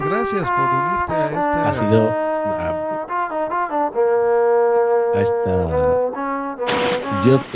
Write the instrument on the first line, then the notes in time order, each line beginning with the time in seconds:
trombone
0.00 G4
0.43 F4
1.08 D#4
1.34 D4
1.76 D#4
3.09 F4
3.30 D#4
3.50 F4
3.70 D4
3.94 A#3
5.68 B3
6.14 C#4
6.57 B3
7.02 C#4